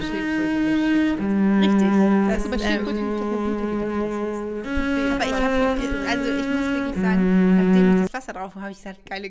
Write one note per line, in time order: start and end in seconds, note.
0.00 1.15 D#4
1.19 2.34 G3
2.34 4.64 G#3
4.64 5.20 C#4
5.20 5.77 C4
5.77 6.92 C#4
6.95 8.07 F#3